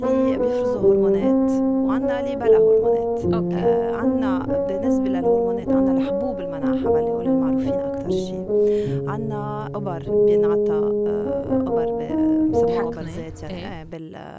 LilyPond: \new Staff \with { instrumentName = "tuba" } { \time 4/4 \tempo 4 = 149 c'4 b4 g4 c'4~ | c'4 cis'4 a4 ais4 | f4 ais4 c'4 cis'4 | c'4 ais4 c'4 cis'4~ |
cis'8 c'8 ais4 c'4 cis'4 | fis4 gis4 cis2~ | cis4 gis2. | cis'8 c'8 ais4 dis'4 ais4 | }